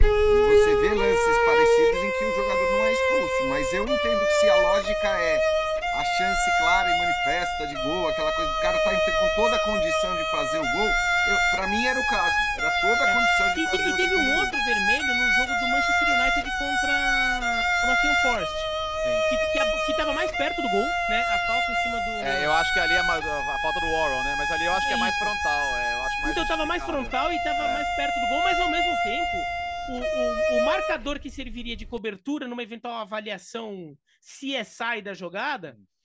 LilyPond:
\new Staff \with { instrumentName = "violin" } { \time 4/4 \tempo 4 = 62 gis'4 ais'4 c''2 | d''4 dis''4 f''2 | dis''2. f''4 | gis''4 f''4 fis''4 gis''8 fis''8 |
f''4 fis''4 f''4 dis''4~ | dis''4 f''2 fis''4 | gis''1 | f''2. dis''4 | }